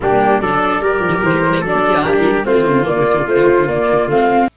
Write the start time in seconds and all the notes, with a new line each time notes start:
0.01 G3 A#3 D4 G4
0.39 F#3 D4 A4 D5
0.80 G3 G4 A#4
1.00 F3
1.22 E3 C5
1.61 F#3 D4 A4 D5
2.03 G3 G4 A#4
2.43 A3 C4 F4 C5
2.83 A#3 D5
3.26 F3 A3 C5
3.66 A#3 D5
4.06 A3 C4 F5